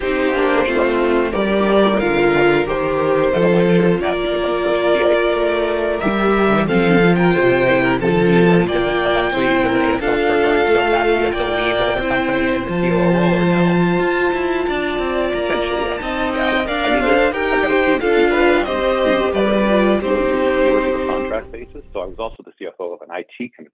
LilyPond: <<
  \new Staff \with { instrumentName = "violin" } { \time 4/4 \tempo 4 = 90 c''2 d''4 f''4 | c''2 d''2~ | d''4 e''4 f''8. g''4~ g''16 | a''4 g''2 f''4~ |
f''4 g''2 a''4~ | a''2. ais''4 | a''8 g''8 f''4 g''4 f''4 | dis''4 d''4 c''2 | }
  \new Staff \with { instrumentName = "violin" } { \time 4/4 g'4 f'4 ais'2~ | ais'4 a'4 ais'2~ | ais'2 a'8. ais'16 c''8. ais'16 | a'4 d''4 c''8 ais'8 a'4~ |
a'4 d''4 c''2~ | c''2 d''2 | dis''4 d''8 c''8 ais'8 c''8 a'8 b'8 | c''4 b'4 g'2 | }
  \new Staff \with { instrumentName = "viola" } { \time 4/4 dis'8 d'8 c'4 g'4 f'4 | g'4 f'2.~ | f'4 g'4 c'8 f'4 e'8 | f'2 e'4 f'4~ |
f'2 e'4 f'4~ | f'1 | dis'4 ais'8 a'8 g'4 f'4 | g'4. f'8 dis'2 | }
  \new Staff \with { instrumentName = "cello" } { \time 4/4 c'8 ais8 a4 g4 d4 | dis4 f4 ais2 | a4 g4 f4 c4 | f4 ais4 c'4 d'4 |
a4 ais4 c'4 f4~ | f4 f'8 e'8 d'8 c'8 ais4 | c'4 d'4 dis'4 d'4 | c'4 g4 c'2 | }
>>